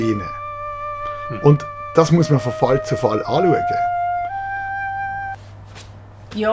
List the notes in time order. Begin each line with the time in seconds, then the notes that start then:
0.00 D5
2.16 D#5
3.23 F5
4.28 G5